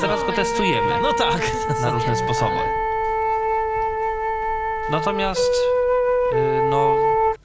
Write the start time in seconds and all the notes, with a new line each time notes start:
0.00 A#4
1.39 A4
5.34 B4
6.32 A4